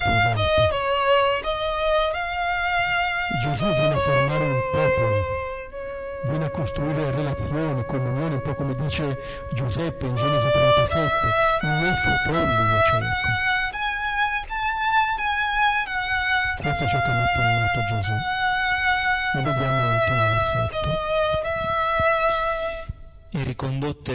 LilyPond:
\new Staff \with { instrumentName = "violin" } { \time 4/4 \tempo 4 = 84 f''8 dis''8 cis''4 dis''4 f''4~ | f''4 dis''8 cis''8 c''2 | cis''1~ | cis''2~ cis''16 d''4 e''8.~ |
e''16 fis''4 e''4 fis''4 gis''8.~ | gis''16 a''4 gis''4 fis''4 f''8.~ | f''4~ f''16 fis''2 e''8.~ | e''4 dis''4 e''2 | }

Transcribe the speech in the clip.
privata. Gesù viene a formare un popolo, viene a costruire relazioni, comunioni, un po' come dice Giuseppe in Genesi 37, i miei fratelli io cerco. Questo è ciò che mette in moto Gesù. E vediamo l'ultimo versetto. E ricondotte